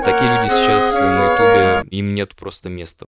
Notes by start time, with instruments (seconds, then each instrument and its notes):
0.00 bassoon A#3, clarinet A#4, oboe C#5, flute F#5
0.46 bassoon C4, clarinet G#4, oboe D#5
0.91 bassoon C#4, oboe C#5, flute F5
1.15 bassoon B3
1.37 bassoon A#3, clarinet A#4
1.61 bassoon G#3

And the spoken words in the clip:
Такие люди сейчас на ютубе, им нет просто места.